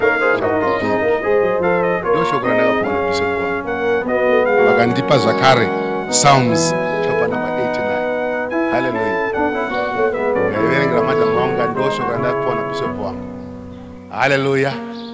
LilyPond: <<
  \new Staff \with { instrumentName = "trumpet" } { \time 4/4 \tempo 4 = 148 f''4 dis''2. | f''8 dis''8 cis''4 dis''4 f''4~ | f''4 fis''4 dis''4 f''4 | fis''1 |
gis''2 fis''2~ | fis''4 gis''4 a''4 fis''4~ | fis''4 e''8 d''8 cis''8 d''8 cis''4~ | cis''4 c''4 cis''2 | }
  \new Staff \with { instrumentName = "horn" } { \time 4/4 cis''8 c''8 ais'4 gis'8 ais'8 c''4~ | c''4 ais'4 gis'2~ | gis'4 ais'4 fis'4 gis'4 | ais'2. b'4~ |
b'1~ | b'2 a'2 | d''8 cis''8 b'8 a'8 gis'4 a'4~ | a'4 gis'2. | }
  \new Staff \with { instrumentName = "trombone" } { \time 4/4 ais'8 gis'8 fis'8 f'8 dis'4 gis'4 | a'4 f'4 dis'4 cis'4~ | cis'2 b2 | cis'2. dis'4 |
e'2 dis'2~ | dis'4 e'2 d'8 e'8 | fis'4 b4 e'2 | fis'4 dis'8 fis'8 e'2 | }
  \new Staff \with { instrumentName = "tuba" } { \time 4/4 ais4 dis'8 cis'8 c'8 ais8 gis8 fis8 | f4 ais4 c'4 cis'4~ | cis'4 ais4 b8 a8 gis4 | fis2. b4 |
e8 fis8 gis8 a8 b2~ | b4 e'4 cis'4 d'8 cis'8 | b8 a8 gis8 fis8 e4 a4 | fis4 gis4 cis2 | }
>>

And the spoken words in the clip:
shall be big. Ndo shoko randakapuwa nabhishopu wangu. Vakandipa zvakare psalms chapter number 89 haleluya ndikaiverengera madhamu vangu ndo shoko randapiwa nabishop wangu. Haleluya